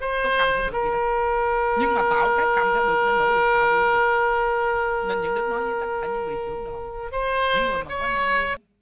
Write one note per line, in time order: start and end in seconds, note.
0.00 0.71 C5
0.72 7.12 A#4
7.12 7.83 C5
7.89 8.57 C#5